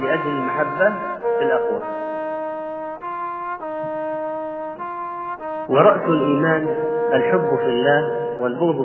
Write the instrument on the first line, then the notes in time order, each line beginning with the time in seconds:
trombone
0.00 F4
1.21 A#3
1.80 D#4
3.00 F4
3.59 D#4
4.78 F4
5.39 D#4
5.69 C#4
6.01 C4
6.61 A#3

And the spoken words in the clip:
لأجل المحبة الأقوى ورأس الإيمان الحب في الله والبغض